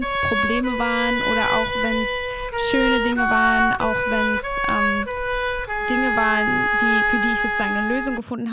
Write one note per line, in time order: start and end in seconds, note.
0.00 0.63 C#5
0.63 2.51 B4
2.51 3.15 A#4
3.15 3.78 F#4
3.80 4.42 B4
4.42 5.06 C#5
5.06 5.67 B4
5.67 8.20 G#4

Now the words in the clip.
es Probleme waren oder auch wenn es schöne Dinge waren, auch wenn es ähm, Dinge waren, die, für die ich sozusagen eine Lösung gefunden